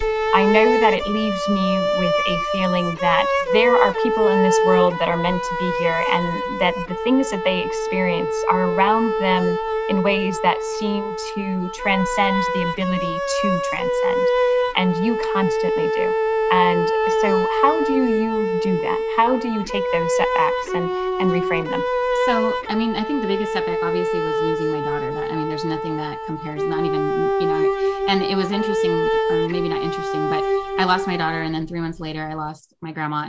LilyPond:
\new Staff \with { instrumentName = "violin" } { \time 4/4 \tempo 4 = 61 a'4 d''2 cis''8 b'8 | a'4 b'2 a'4~ | a'1 | b'4 cis''4 b'4 a'4~ |
a'1 | b'4 fis'4 b'4 a'4~ | a'2. g'4~ | g'4 a'4 g'2 | }